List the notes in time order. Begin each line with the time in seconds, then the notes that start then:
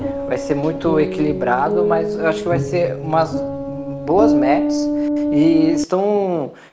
0.00 C#4
0.84 F#3
1.64 G#3
2.51 C#3
3.31 C#4
4.17 D4